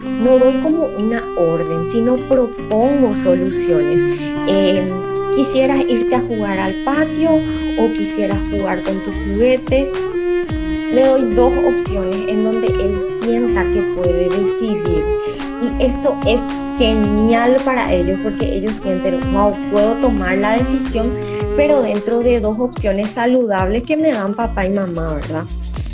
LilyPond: \new Staff \with { instrumentName = "viola" } { \time 4/4 \tempo 4 = 86 c'4 g'2. | c'4 f'4 d'4 g'4 | f'4 dis'2.~ | dis'2 fis'8 f'8 dis'4 |
f'4 fis'2 f'4 | fis'4 gis'4 cis'2~ | cis'2. c'4 | cis'4 c'4 gis2 | }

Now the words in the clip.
No doy como una orden, sino propongo soluciones. Em, ¿Quisieras irte a jugar al patio o quisieras jugar con tus juguetes? Le doy dos opciones en donde él sienta que puede decidir. Y esto es genial para ellos porque ellos sienten, wow, puedo tomar la decisión, pero dentro de dos opciones saludables que me dan papá y mamá, ¿verdad?